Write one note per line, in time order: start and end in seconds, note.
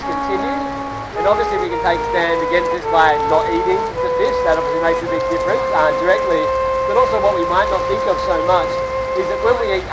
0.00 1.11 C#4
1.12 1.67 G#4
1.67 2.23 A#4
2.24 2.80 B4
2.81 3.93 A4
3.93 5.04 B4
5.04 9.81 C5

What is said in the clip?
continue. And obviously we can take a stand against this by not eating the fish. That obviously makes a big difference uh, directly. But also what we might not think of so much is that when we eat